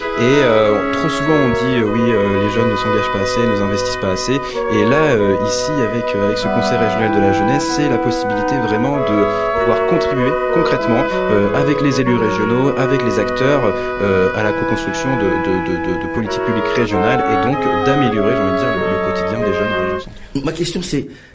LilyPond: <<
  \new Staff \with { instrumentName = "flute" } { \time 4/4 \tempo 4 = 96 e''2. dis''4~ | dis''2.~ dis''16 cis''8.~ | cis''16 dis''2 e''4 g''8.~ | g''16 fis''2 e''4.~ e''16~ |
e''16 dis''4 e''8 dis''8 cis''4.~ cis''16~ | cis''16 dis''2~ dis''8. gis''4~ | gis''2 cis''4 fis''4 | gis''8 fis''8 e''4 dis''2 | }
  \new Staff \with { instrumentName = "oboe" } { \time 4/4 b'4 cis''2 b'4~ | b'2.~ b'16 cis''8.~ | cis''16 b'2.~ b'8.~ | b'2~ b'16 cis''4.~ cis''16~ |
cis''16 b'2. ais'8.~ | ais'16 b'2.~ b'8.~ | b'2 ais'4 c''8 cis''8 | dis''4 cis''2 c''4 | }
  \new Staff \with { instrumentName = "clarinet" } { \time 4/4 gis'2 fis'2~ | fis'1~ | fis'2~ fis'16 b4 e'8.~ | e'4~ e'16 dis'4 gis'4 fis'8.~ |
fis'4~ fis'16 e'8 fis'8 gis'4 fis'8.~ | fis'2. e'4~ | e'2 fis'8 gis'8 a'4 | gis'2 a'4 gis'8 fis'8 | }
  \new Staff \with { instrumentName = "bassoon" } { \time 4/4 e'8 dis'8 cis'4 ais4 b4~ | b2.~ b16 ais8.~ | ais16 b2 g8 fis8 e8.~ | e16 b2. ais8.~ |
ais16 b8 ais8 gis8 fis8 e4 fis8.~ | fis16 b,2~ b,8. e4~ | e2 e'4 dis'8 cis'8 | c'4 cis'4 fis4 gis4 | }
>>